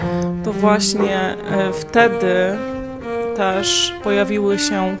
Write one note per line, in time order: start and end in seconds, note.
0.00 0.49 F3
0.50 1.00 G3
1.02 1.49 G#3
1.49 1.99 D#3
2.02 2.51 A#3
2.51 3.01 C4
3.01 3.50 A#3
3.50 4.00 F4
4.00 4.49 C4
4.49 4.99 D4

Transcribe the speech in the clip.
To właśnie y, wtedy też pojawiły się